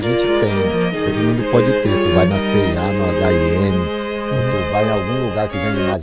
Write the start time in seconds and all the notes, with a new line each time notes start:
0.00 A#3 F4 A#4 D5
0.26 G#3
0.46 G3 A#3 D#5
0.72 F3
0.92 D#3 D#4 G#4
1.13 G4
1.37 G#3 G#4 C5
1.82 G3 F4 C#5
2.09 F3
2.27 D#4 A#4 D#5
2.34 G3
2.74 G#3 G#4 C5
3.68 G#4 C5 D#5
5.49 C#4 C#5 F5
5.73 F#4 C5 D#5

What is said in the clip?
gente tem. Uhum. Todo mundo pode ter. Tu vai na CIA, no H&M, ou Uhum. tu vai em algum lugar que vende mais